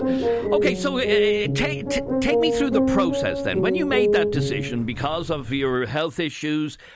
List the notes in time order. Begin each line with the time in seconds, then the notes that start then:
0.00 C4
0.21 A#3
0.43 G#3
0.62 F#3
1.03 G#3
1.44 C#3
1.85 C#4
2.08 C4
2.28 A#3
2.71 C4
3.08 C#4
3.53 F#3
3.90 G#3
4.33 C#3